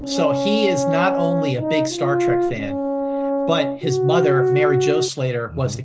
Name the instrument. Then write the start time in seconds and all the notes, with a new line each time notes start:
horn
0.00 C#4
1.57 D#4
1.90 F4
2.56 C#4
3.81 F#4